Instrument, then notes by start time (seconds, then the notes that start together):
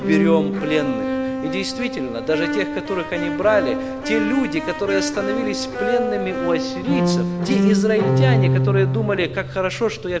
double bass
0.00 G3
0.59 C4
2.28 D4
2.85 D#4
3.13 D4
3.44 C4
4.02 D4
4.56 D#4
4.86 D4
5.16 C4
5.73 B3
6.29 C4
6.86 F3
7.46 G3
8.01 C3